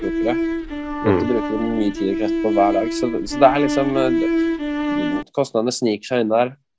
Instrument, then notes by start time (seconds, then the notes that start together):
viola
0.00 E4
0.69 D4
1.95 E4
3.30 D4
3.93 E4
4.58 D4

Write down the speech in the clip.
klokere. Mm. bruker de mye tid og krefter på hver dag. Så, så det er liksom Kostnadene sniker seg inn der